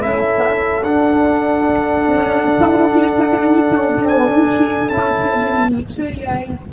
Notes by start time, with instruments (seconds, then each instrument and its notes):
0.00 tuba C#4, trombone E4, horn A4, trumpet E5
0.83 tuba D4, trombone D4, trumpet F#5
4.07 trumpet G#5
4.89 tuba C#4, trombone E4, trumpet A5